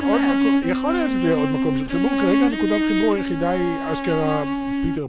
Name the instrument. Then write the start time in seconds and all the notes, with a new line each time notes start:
viola
0.00 C#4
0.61 C4
1.89 C#4
2.51 D#4
3.15 C#4